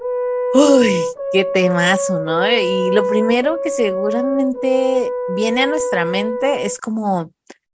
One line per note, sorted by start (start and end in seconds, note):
0.00 1.13 B4
1.16 2.25 C#5
2.25 3.38 B4
3.40 4.53 C#5
4.53 6.79 B4